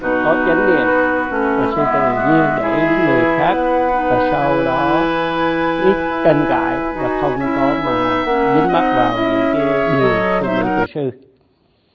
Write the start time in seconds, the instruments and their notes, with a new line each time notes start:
0.00 bassoon B2, clarinet D#4, oboe F#4, flute B4
0.84 bassoon B3
1.29 bassoon A3, clarinet C#4
1.69 bassoon G#3, oboe E4, flute E5
1.76 clarinet B3
2.16 oboe F#4
2.60 clarinet E4, oboe G#4
3.02 bassoon E3
3.45 bassoon B3, oboe B4, flute F#5
3.92 clarinet D#4
4.34 bassoon E3, clarinet E4, flute G#5
6.08 bassoon E4
6.94 bassoon D#4, clarinet F#4
7.37 bassoon C#4, clarinet E4, oboe E5
7.82 bassoon B3, clarinet D#4
8.23 bassoon A#3, clarinet C#4, flute F#5
8.68 bassoon C4, clarinet D#4, oboe D#5
9.12 bassoon C#4, clarinet E4, flute E5
9.57 clarinet G#4, oboe C#5
9.99 bassoon F#3, clarinet A4, flute D#5
10.42 clarinet D#4, oboe C5, flute E5
10.62 oboe A#4, flute F#5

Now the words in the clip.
có chánh niệm, và sư tự nhiên để ý đến người khác, và sau đó ít tranh cãi và không có mà dính mắc vào những cái điều sư ngữ của sư.